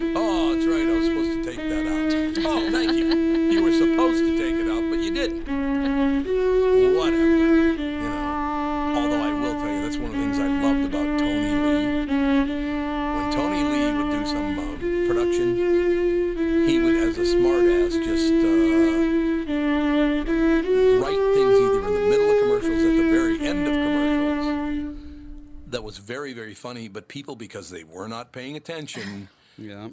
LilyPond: \new Staff \with { instrumentName = "viola" } { \time 4/4 \tempo 4 = 77 e'2 dis'4 e'4~ | e'2. cis'4 | fis'4 e'4 d'2~ | d'4 cis'4 d'4. cis'8 |
d'2. f'4~ | f'4 e'4 f'4 e'4~ | e'4 d'4 e'8 fis'8 g'4 | gis'4 e'4 d'2 | }